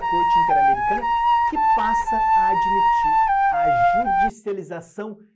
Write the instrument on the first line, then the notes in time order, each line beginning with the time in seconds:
flute
0.00 A#5
0.49 G5
0.73 G#5
1.01 A#5
1.54 A5
1.78 A#5
2.05 A5
2.53 A#5
3.03 A5
3.28 G5
3.53 F5
4.04 G5